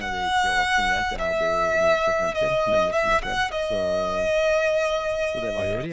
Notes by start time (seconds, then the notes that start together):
0.00 F#5
1.18 E5
2.34 D#5
2.92 E5
3.22 F#5
3.51 D#5